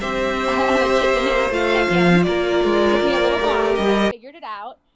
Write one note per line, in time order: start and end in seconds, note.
0.00 1.13 C4
0.00 1.50 G4
0.00 2.25 C5
0.00 1.50 E5
1.13 1.50 A#3
1.50 1.87 A3
1.50 3.38 F4
1.50 2.23 F5
1.89 2.26 F3
2.23 2.64 A#3
2.23 4.11 A#4
2.23 3.73 D5
2.64 3.00 G#3
3.00 3.38 A#3
3.39 3.78 A3
3.39 4.11 G4
3.75 4.11 G3
3.75 4.11 D#5